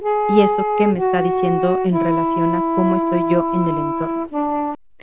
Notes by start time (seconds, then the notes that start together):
0.00 G#4
0.94 F#4
1.88 E4
4.29 D4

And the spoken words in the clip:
y eso que me está diciendo en relación a cómo estoy yo en el entorno.